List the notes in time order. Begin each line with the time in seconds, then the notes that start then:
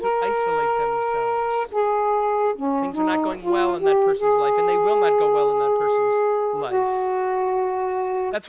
0.00 A#4
1.71 G#4
2.55 C#4
2.92 D#4
3.39 F4
3.77 G4
4.17 G#4
6.66 F#4